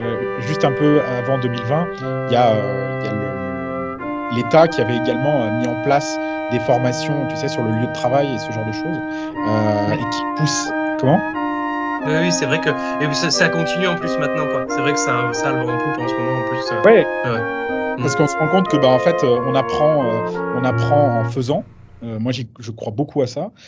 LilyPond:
<<
  \new Staff \with { instrumentName = "trumpet" } { \time 4/4 \tempo 4 = 90 d''2. e''4~ | e''2 f''4 g''4~ | g''1~ | g''2 ais''4. gis''8 |
g''8 gis''8 ais''4 gis''2 | g''4 dis''4 f''4 g''8 gis''8 | ais''4 gis''4 g''4 f''4 | dis''4 cis''4 c''8 ais'4. | }
  \new Staff \with { instrumentName = "horn" } { \time 4/4 b'2. c''4~ | c''2 ais'2~ | ais'1~ | ais'1~ |
ais'2 dis''2 | d''4 c''4 ais'2 | c''2 ais'4 gis'8 ais'8 | c''4 ais'4 a'4 f'4 | }
  \new Staff \with { instrumentName = "trombone" } { \time 4/4 g'1~ | g'2 f'4 dis'4~ | dis'1~ | dis'2 f'8 dis'8 f'4 |
dis'4 f'4 dis'4 f'4 | g'2 f'4 dis'8 f'8 | g'4 f'8 dis'8 cis'8 dis'8 f'4~ | f'2 dis'8 cis'4. | }
  \new Staff \with { instrumentName = "tuba" } { \time 4/4 g2. c4~ | c4 c'4 d'4 dis'4~ | dis'2 dis2~ | dis4 dis'4 d'2 |
dis'4 d'4 c'2 | b4 c'4 d'4 dis'4 | e'4 f'4 ais8 c'8 cis'4 | a4 ais4 f4 ais,4 | }
>>